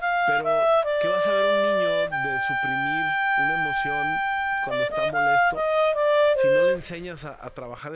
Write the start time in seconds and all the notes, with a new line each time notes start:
0.00 F5
0.43 E5
0.84 D5
2.10 G5
4.69 D5
4.90 D#5
5.12 F5
5.54 D#5
5.94 D5
6.35 C5